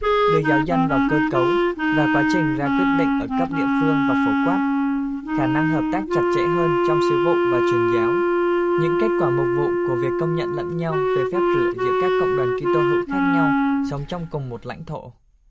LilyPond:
\new Staff \with { instrumentName = "clarinet" } { \time 4/4 \tempo 4 = 138 gis'4 dis'8 c'8 cis'8 dis'8 f'4 | dis'2 cis'4. c'8 | cis'1 | dis'2 f'2~ |
f'1~ | f'1~ | f'4 fis'4 f'4 fis'4~ | fis'4 f'4 cis'2 | }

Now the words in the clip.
đưa giáo dân vào cơ cấu và quá trình ra quyết định ở cấp địa phương và phổ quát, khả năng hợp tác chặt chẽ hơn trong sứ vụ và truyền giáo. Những kết quả mục vụ của việc công nhận lẫn nhau về phép rửa giữa các cộng đoàn Kitô hữu khác nhau sống trong cùng một lãnh thổ.